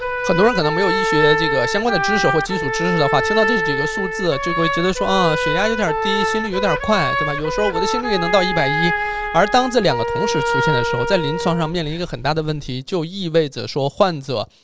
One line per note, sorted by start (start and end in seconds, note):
0.00 0.61 B4
0.61 1.85 A4
1.86 2.47 G4
2.48 4.30 A4
4.30 4.92 C#5
4.95 5.86 B4
5.86 6.48 A4
6.52 6.79 B4
6.79 7.41 C#5
7.43 7.73 B4
7.73 8.02 A4
8.02 9.87 G#4
9.87 11.73 A#4